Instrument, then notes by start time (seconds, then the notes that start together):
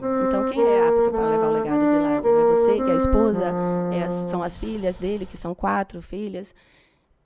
bassoon
0.00 C4
0.55 A#3
1.11 A3
1.67 D4
2.22 A#3
2.76 C4
3.31 F3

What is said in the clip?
Então, quem é apto para levar o legado de Lázaro? É você, que é a esposa? É as, são as filhas dele, que são quatro filhas?